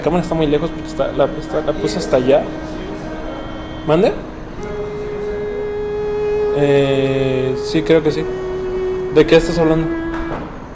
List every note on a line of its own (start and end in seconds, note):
0.00 4.57 D#4
4.57 8.03 G#4
8.06 9.22 F#4
9.24 10.36 E4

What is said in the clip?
cámara está muy lejos porque está, la, está- la puse hasta allá. ¿Mande? Eh, sí, creo que sí. ¿De qué estás hablando?